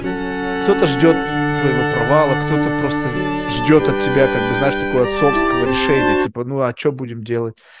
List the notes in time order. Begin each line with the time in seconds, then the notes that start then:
0.00 F#3 C#4 A4 F#5
1.25 D3 D4
2.49 D4
3.13 F#3 A5
3.76 G3 B4 G5
5.02 G4 D5 A#5
5.17 A5
5.32 E4
5.50 A#5
5.63 C4 C5 A5
5.95 D4 F#4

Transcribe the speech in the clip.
Кто-то ждет твоего провала, кто-то просто ждет от тебя, как бы, знаешь, такого отцовского решения, типа, ну, а что будем делать?